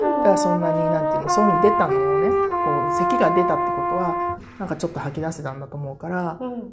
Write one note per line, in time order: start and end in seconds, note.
0.00 0.59 D4
0.59 1.23 D#4
1.25 1.87 F4
1.87 2.50 G4
2.50 4.40 F4